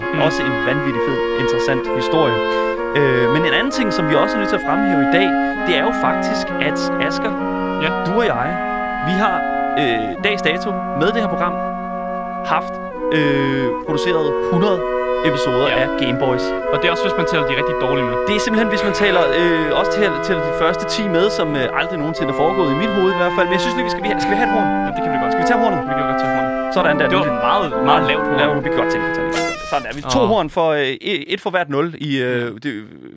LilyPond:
<<
  \new Staff \with { instrumentName = "flute" } { \time 4/4 \tempo 4 = 65 cis''2 c''4 cis''4 | dis''4 f''4 dis''4 cis''4 | dis''2 f''4 cis''4~ | cis''2 b'4 cis''4 |
dis''4 e''2 dis''4 | e''1~ | e''4 a''4 g''4 f''4 | e''4 d''4 c''4 b'4 | }
  \new Staff \with { instrumentName = "oboe" } { \time 4/4 gis'4 ais'4 c''4 ais'4 | gis'1 | ais'4 gis'2 fis'4~ | fis'1 |
b'4. ais'8 b'2~ | b'1 | c''2 b'4 a'4 | g'4 a'8 b'8 e'8 fis'8 gis'4 | }
  \new Staff \with { instrumentName = "clarinet" } { \time 4/4 f'1 | dis'4 cis'4 c'4 cis'4~ | cis'8 b16 ais16 b2 ais4~ | ais2 dis'4 fis'4~ |
fis'4 e'8 fis'8 gis'4 fis'4 | gis'1 | g'4 f'4 d'4 c'4~ | c'4. b8 c'8 d'8 e'4 | }
  \new Staff \with { instrumentName = "bassoon" } { \time 4/4 cis'4 ais4 a4 ais4 | c'4 cis'4 gis8 fis8 f4 | fis4 gis4 cis4 fis4~ | fis2 b4 ais4 |
b4 cis'4 b2 | e1 | c4 f4. g8 a8 b8 | c'4 fis8 gis8 a4 e4 | }
>>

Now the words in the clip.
Mm. Mm. Også en vanvittig fed, interessant historie. Øh, men en anden ting, som vi også er nødt til at fremhæve i dag, det er jo faktisk, at Asker, Ja. du og jeg, vi har øh, dags dato med det her program haft øh, produceret 100 episoder Ja. af Game Boys. Og det er også, hvis man tæller de rigtig dårlige med. Det er simpelthen, hvis man taler, øh, også tæller, tæller de første 10 med, som øh, aldrig nogensinde er foregået i mit hoved i hvert fald. Men jeg synes lige, vi skal, vi, skal vi have et horn? Ja, det kan vi da godt. Skal vi tage hornet? Vi kan godt tage hornet. Sådan der. Det var meget, meget lavt horn. Lav, vi kan godt tage lige for igen. Sådan, sådan er vi. To Åh. horn for øh, et for hvert nul i øh, de, øh,